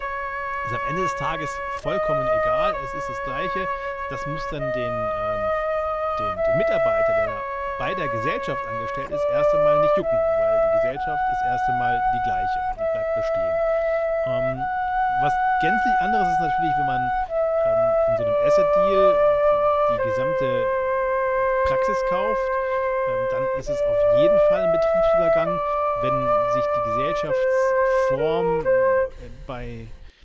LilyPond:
\new Staff \with { instrumentName = "flute" } { \time 4/4 \tempo 4 = 66 cis''2 dis''4 cis''4~ | cis''4 dis''2 e''4 | cis''2 d''4 e''4 | fis''2 e''2 |
fis''2. e''4 | d''2 c''2~ | c''2 d''4 e''4 | d''2 c''4 ais'8 c''8 | }